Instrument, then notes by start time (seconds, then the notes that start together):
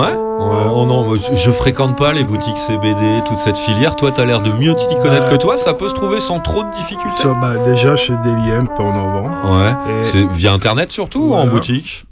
trombone
0.00 A3
1.20 B3
1.73 C#4
2.30 D4
4.65 B3
5.79 C4
6.33 E4
6.92 F4
7.51 B3
8.07 E4
8.65 D4
9.25 C#4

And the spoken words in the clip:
Ouais. Oh, oh non, moi, je, je fréquente pas les boutiques CBD, toute cette filière. Toi, tu as l'air de mieux t'y connaître Bah, que toi. Ça peut se trouver sans trop de difficultés. Bah, déjà chez Daily Hemp, on en vend. Ouais. C'est via internet surtout ou en boutique?